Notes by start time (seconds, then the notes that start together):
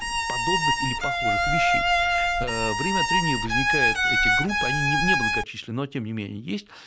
0.00 A#5
1.00 F5
2.46 A#5
3.49 G#5
3.94 F#5
4.49 G#5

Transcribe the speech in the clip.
подобных или похожих вещей. Э, время от времени возникают эти группы, они не многочисленны, но тем не менее есть,